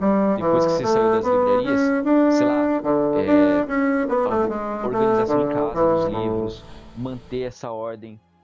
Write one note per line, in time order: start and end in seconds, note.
0.00 0.39 G3
0.39 0.80 E3
0.82 1.22 A3
1.22 1.63 B3
1.63 2.03 C#4
2.03 2.83 D4
2.83 3.23 D3
3.26 3.67 D4
3.67 4.08 C#4
4.08 4.29 B3
4.29 4.48 A3
4.48 4.89 G#3
4.92 5.27 A3
5.27 5.67 D3
5.73 6.10 E3
6.10 6.51 A2